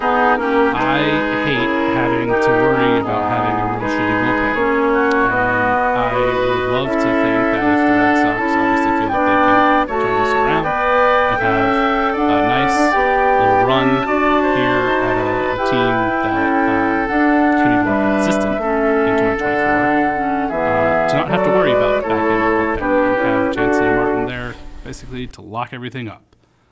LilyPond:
<<
  \new Staff \with { instrumentName = "flute" } { \time 4/4 \tempo 4 = 79 gis'8 ais'8 b'4 ais'2 | gis'4 b'4 cis''4 dis''4~ | dis''4 e''4 fis''4 a''4 | g''4 a''4 g''2 |
fis''4 g''4 a''2~ | a''8 g''2 fis''4 e''8~ | e''4. fis''4. e''4 | d''4 cis''4 b'4 a'4 | }
  \new Staff \with { instrumentName = "oboe" } { \time 4/4 dis'8 g'8 gis'2 g'4 | dis'4 gis'4. fis'4. | b'4 a'2. | d''4 cis''4 d''4 e''4 |
d''2 e''8 d''8 c''4 | b'4. a'2 b'8~ | b'8 a'2~ a'8 gis'4 | a'8 b'8 a'4 g'4 fis'4 | }
  \new Staff \with { instrumentName = "clarinet" } { \time 4/4 b8 cis'8 dis'4 e'4 dis'8 cis'8 | b4 dis'4 cis'4 b4 | fis'4 e'4 d'4 e'4 | d'4 fis'4 b'4 a'4~ |
a'4 g'4. fis'4.~ | fis'8 g'8 e'4. d'4.~ | d'8 cis'4 d'4 cis'8 b4 | fis'4 e'4 d'8 e'8 fis'4 | }
  \new Staff \with { instrumentName = "bassoon" } { \time 4/4 b8 ais8 gis4 cis4 dis4 | gis,4 gis4 ais4 b4~ | b4 cis'4 d'4 cis'4 | b4 a4 b4 cis'4 |
d'8 cis'16 d'16 b4 cis'8 d'4 dis'8~ | dis'8 e'4 cis'4 d'4 g8~ | g8 a4 d4. e4 | fis8 gis8 a4 b8 cis'8 d'4 | }
>>